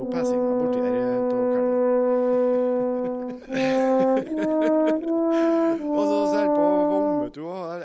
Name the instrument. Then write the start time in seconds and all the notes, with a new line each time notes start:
horn
0.00 B3
3.47 C4
4.26 D#4
5.01 E4
5.78 D4